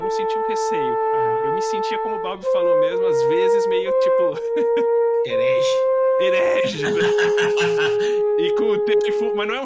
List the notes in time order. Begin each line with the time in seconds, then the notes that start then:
0.00 A4
2.42 C5
2.90 A#4
3.84 C5
4.33 A#4
5.29 C5
6.75 G#4